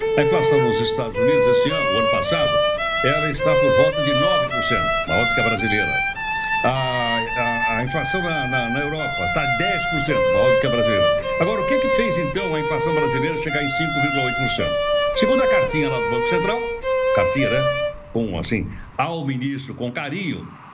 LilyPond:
\new Staff \with { instrumentName = "violin" } { \time 4/4 \tempo 4 = 107 a'2 b'4 cis''4 | d''4 e''4 c''4 d''4 | e''4 f''4 g''4 a''4 | ais''4 a''4 g''2 |
f''2 c''4 d''4 | c''2 ais'2 | f''2 d''4 c''4 | ais'2 c''4 d''4 | }